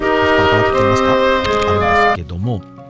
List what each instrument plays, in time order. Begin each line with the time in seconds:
0.00 bassoon D#4, clarinet G4, oboe A#4, flute D#5
0.72 bassoon C4, oboe C5
1.43 bassoon G#3, clarinet G#4
1.80 oboe D5, flute F5